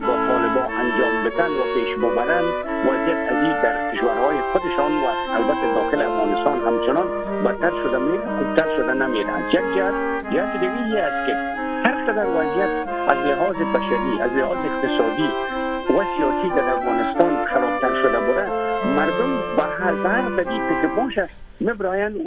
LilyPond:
<<
  \new Staff \with { instrumentName = "flute" } { \time 4/4 \tempo 4 = 91 a'4 cis''2 d''4 | e''4 f''4 g''4 a''4 | g''4 f''4 d''4 dis''8 d''8~ | d''8 dis''4 c''4 cis''4 dis''8~ |
dis''8 f''4 gis''4 fis''4 f''8~ | f''8 ais''4 gis''8 g''2 | a''4 g''4 f''4 e''4 | f''8 e''8 d''2 c''4 | }
  \new Staff \with { instrumentName = "oboe" } { \time 4/4 e'4 a'4 cis''4 b'4 | a'2 c''2~ | c''2 ais'2~ | ais'2 gis'4 g'8 gis'8~ |
gis'2~ gis'8 cis''4 c''8~ | c''8 cis''4 c''2~ c''8~ | c''4 d''8 e''8 a'8 d''4. | c''2 b'4 g'4 | }
  \new Staff \with { instrumentName = "clarinet" } { \time 4/4 cis'4 e'4 fis'2 | e'4 d'4 g'4 f'4 | e'4 f'2 g'8 f'8~ | f'8 dis'2 cis'4 c'8~ |
c'8 cis'4 dis'4 cis'8 dis'8 f'8~ | f'8 e'8 f'4 e'8 f'8 g'8 e'8 | f'4. e'8 f'8 d'8 g'4 | a'2 g'8 f'8 e'4 | }
  \new Staff \with { instrumentName = "bassoon" } { \time 4/4 a,4 a4 ais4 b4 | cis'4 d'4 e'4 f'4 | c'8 ais8 a4 ais8 gis8 g8 gis8~ | gis8 g8 dis8 gis4 ais4 gis8~ |
gis8 cis'4 c'4 ais4 gis8~ | gis8 g4 gis8 c'8 d'8 e'8 c'8 | f'8 d'8 b8 cis'8 d'8 b8 c'8 b8 | a8 g8 f4 g4 c4 | }
>>